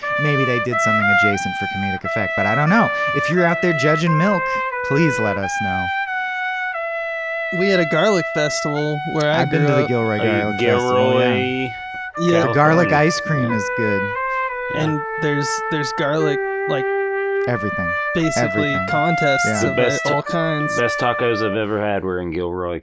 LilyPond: \new Staff \with { instrumentName = "trumpet" } { \time 4/4 \tempo 4 = 89 d''4 e''8 f''8 g''4 e''4 | d''4 e''4 c''4 b'4 | g''4 fis''4 e''2~ | e''4 fis''2.~ |
fis''2 d''2 | b'4 c''8 b'8 a'2 | g'2 d''4 e''4 | f''4 e''4 d''2 | }